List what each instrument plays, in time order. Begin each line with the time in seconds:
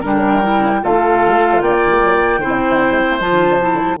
0.00 bassoon G3, clarinet D4, oboe A#4, flute G5
0.42 clarinet E4
0.81 bassoon A3, clarinet F4, oboe A4, flute F5
1.60 bassoon A#3, oboe D5, flute G5
2.40 bassoon C4, clarinet E4, oboe C5
3.19 bassoon F3, clarinet F4, flute A5
3.60 clarinet E4